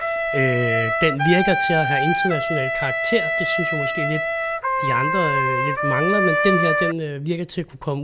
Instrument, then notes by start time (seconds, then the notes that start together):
trumpet
0.00 E5
1.19 G5
2.30 E5
4.63 C5
5.76 D5